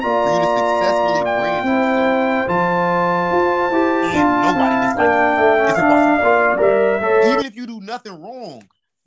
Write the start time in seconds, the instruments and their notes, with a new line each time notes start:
0.00 tuba A#3, trombone F4, horn D5, trumpet A#5
1.25 trumpet G5
1.62 tuba C4, trombone E4
1.70 horn C5
2.47 tuba F3, trombone F4, trumpet A5
3.31 tuba F4
3.70 tuba E4, trombone G4
4.13 tuba D4, trombone F4, horn F5
4.54 tuba C4, trombone E4
4.96 tuba A#3, trombone D4, trumpet G5
5.37 tuba A3, horn E5
5.57 trombone C#4
5.74 tuba D4, trombone D4, trumpet F5
6.16 horn D5
6.23 tuba A#3, trombone F4
6.57 tuba G3, trombone A#4, trumpet E5
7.00 tuba A3, trombone A4, horn C#5